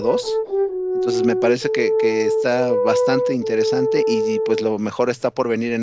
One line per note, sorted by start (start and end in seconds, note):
0.00 0.22 B4
0.23 0.46 A4
0.48 0.68 G4
0.68 1.57 F#4
1.61 2.48 A4
2.48 3.37 B4
3.40 4.74 A4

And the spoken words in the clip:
2. Entonces me parece que, está bastante interesante y, pues lo mejor está por venir en